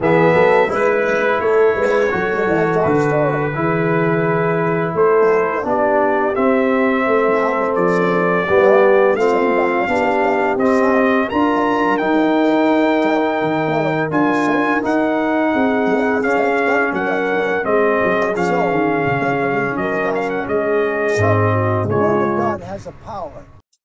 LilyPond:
<<
  \new Staff \with { instrumentName = "trumpet" } { \time 4/4 \tempo 4 = 85 e''4 b'4 cis''2 | b'2. c''4 | d''4 e''2 d''4~ | d''4 f''2 dis''4 |
ais''4 g''2. | gis''4 fis''2 f''4 | fis''4 dis''4 f''2 | dis''8 f''16 fis''16 dis''2 cis''4 | }
  \new Staff \with { instrumentName = "horn" } { \time 4/4 gis'8 a'8 b'4 a'8 b'8 a'4~ | a'4 gis'2 a'4 | g'2 a'2 | g'4 f'4 g'2 |
ais'1~ | ais'2 gis'2 | ais'4 gis'2. | ais'4 gis'4. fis'8 f'4 | }
  \new Staff \with { instrumentName = "trombone" } { \time 4/4 b4 e'2 fis'4~ | fis'4 e'2. | d'4 c'2. | b4 c'4 d'4 c'4 |
f'4 dis'2. | f'4 dis'2 cis'4~ | cis'4 c'4 cis'2~ | cis'2 c'4 gis4 | }
  \new Staff \with { instrumentName = "tuba" } { \time 4/4 e8 fis8 gis4 a8 gis8 fis8 e8 | d4 e2 a4 | b4 c'4 a4 f4 | g4 a4 b4 c'4 |
d'4 dis'2 dis4 | d'4 dis'4 c'4 cis'4 | fis4 gis8 fis8 f8 dis8 cis4 | fis4 gis4 gis,4 cis4 | }
>>